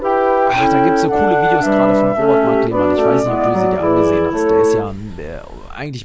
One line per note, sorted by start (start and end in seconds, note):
0.00 0.54 E4
0.00 0.54 G4
0.00 0.54 B4
0.00 1.07 G5
0.54 1.08 C#4
0.54 1.08 E4
0.54 1.62 A4
1.07 2.15 D4
1.07 1.63 D4
1.07 1.61 F#5
1.61 2.15 G3
1.61 2.17 B4
1.61 2.69 E5
2.15 2.69 A3
2.15 2.69 C#4
2.15 2.42 A4
2.42 2.69 G4
2.70 2.95 B3
2.70 2.99 D4
2.70 3.24 F#4
2.70 4.32 D5
2.95 3.22 A3
2.95 3.23 C#4
3.23 3.51 G#3
3.23 3.77 B3
3.23 3.51 E4
3.51 3.80 F#3
3.51 3.78 F#4
3.78 4.32 E3
3.78 4.86 E4
3.78 4.32 G#4
4.32 4.86 A3
4.32 4.86 A4
4.32 4.86 C#5